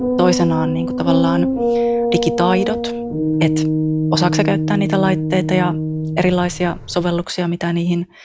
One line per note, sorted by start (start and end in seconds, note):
0.00 1.03 B3
1.03 1.55 C4
1.55 3.10 A#3
3.10 6.20 D#3